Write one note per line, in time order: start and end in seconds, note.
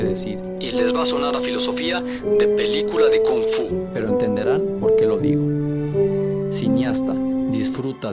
0.00 0.71 F#3
0.71 2.20 B3
2.24 2.93 G#3
2.93 3.67 A3
3.69 4.06 F#3
4.07 4.43 B3
4.43 4.80 G3
4.81 5.19 A3
5.20 5.93 D3
5.93 6.64 G3
6.64 7.75 C4